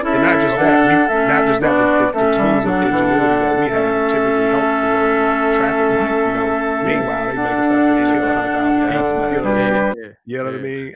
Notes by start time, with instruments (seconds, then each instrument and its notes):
0.00 bassoon C#4, clarinet E4, oboe A4, flute E5
0.56 clarinet D4, bassoon D4, flute F#5
1.08 bassoon A3, clarinet C#4, flute E5
1.58 bassoon B3, clarinet D4, oboe F#4, flute D5
2.13 bassoon A3, clarinet C#4, oboe A4, flute E5
2.37 bassoon G3
2.61 bassoon F#3, clarinet D4, flute F#5
2.90 bassoon E3
3.16 bassoon D3
3.68 bassoon A3, clarinet C#4, flute E5
7.34 bassoon D4, clarinet D4, flute F#5
8.91 bassoon D3
9.43 bassoon G3, oboe G4, flute B4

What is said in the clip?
And not I just told that, you. we not just that, the, the, the tools of ingenuity that we have typically help the world, like the traffic mm-hmm. light. You know, Yeah. meanwhile they making stuff that Peanut kill butter, hundred thousand gas people. You know what I mean? Yeah, You know what I mean?